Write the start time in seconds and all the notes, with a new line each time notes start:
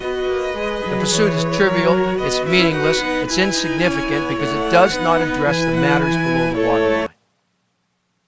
0.00 B3 F#4 B4 D#5
0.27 A#3
0.54 G#3 G#4
0.85 F#3
1.10 E3 C#5
1.63 F#3 F#4 A#4
2.17 B3 B4 D#5
2.46 C#4 E5
2.58 E4
2.70 D#4 F#4 F#5
3.00 B3 D#4
3.27 E4 G#5
3.54 D#4
3.81 C#4 C#5
4.09 B3
4.37 A3 F#5
4.90 B3 D#4 B4
5.44 E3 E4 G#5
5.73 F#5
6.01 G#5
6.54 A3 A4 C#5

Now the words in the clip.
The pursuit is trivial, it's meaningless, it's insignificant because it does not address the matters below the waterline.